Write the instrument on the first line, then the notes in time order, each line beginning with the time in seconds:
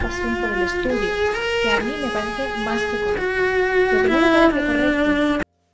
cello
0.00 F4
0.90 G#4
1.34 A#4
1.80 G#4
3.17 F#4
4.07 E4
4.51 D4